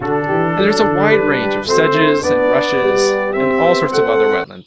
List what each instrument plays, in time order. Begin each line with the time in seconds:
0.00 tuba D3, trombone D4, horn F#4, trumpet A4
0.26 tuba E3, horn G4
0.55 tuba F#3, horn A4
0.83 tuba D3
1.09 tuba G3, trumpet B4
1.38 horn G4
1.66 tuba A3, trombone C4, horn F#4, trumpet C5
1.93 horn E4
2.22 tuba B3, trombone B3, horn D4, trumpet D5
2.79 tuba G3, horn G4
3.33 tuba C4, trombone C4, trumpet E5
3.63 tuba B3
3.91 tuba A3, horn A4, trumpet F#5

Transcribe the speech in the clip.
And there's a wide range of sedges and rushes and all sorts of other wetland